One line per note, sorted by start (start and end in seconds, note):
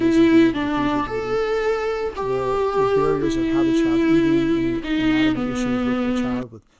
0.00 0.53 E4
0.53 1.06 D4
1.06 2.14 A4
2.16 3.21 G4
3.21 4.82 E4
4.83 5.35 D#4
5.35 6.42 B3